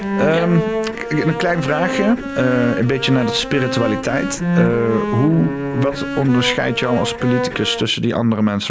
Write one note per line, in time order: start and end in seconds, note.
0.00 0.31 G3
0.32 0.93 A3
0.93 1.54 A#3
1.54 2.17 C4
2.19 2.82 C#4
2.83 3.42 A#3
3.42 4.05 C4
4.06 4.37 C#4
4.39 4.70 F3
4.70 5.31 G#3
5.31 5.93 C#3
5.94 6.25 C#4
6.26 6.57 B3
6.57 7.19 A#3
7.19 7.50 B3
7.53 7.83 A#3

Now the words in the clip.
Ehm, Een klein vraagje, eh, een beetje naar de spiritualiteit. Eh, hoe, wat onderscheidt jou als politicus tussen die andere mensen?